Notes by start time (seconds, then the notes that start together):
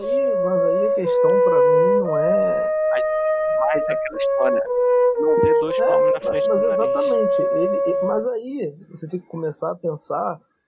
0.00 C#5
1.03 B4
2.05 D#5
4.12 C#5
4.65 B4
5.14 A#4
5.67 C5
6.20 C#5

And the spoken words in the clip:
Mas aí, mas aí a questão para mim não é. Mas, mas é aquela história. Não vê dois é, palmos na frente mas, mas exatamente. Ele, mas aí você tem que começar a pensar